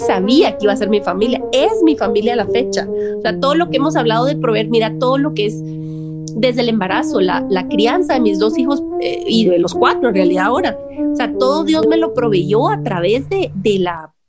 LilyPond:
\new Staff \with { instrumentName = "tuba" } { \time 4/4 \tempo 4 = 148 ais8 c'8 cis'8 c'8 cis'4 c'8 ais8 | a4 ais8 gis8 g4 gis4 | f4 dis2.~ | dis1~ |
dis4 dis'8 d'8 c'4 d'4 | dis'4 e'4 f'4 f4 | f'4 d'4 cis'4 d'4 | g4 a4 d2 | }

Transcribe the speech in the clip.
sabía que iba a ser mi familia. Es mi familia a la fecha. O sea, todo lo que hemos hablado de proveer, mira, todo lo que es desde el embarazo, la, crianza de mis dos hijos eh, y de los cuatro en realidad ahora. O sea, todo Dios me lo proveyó a través de, de, la,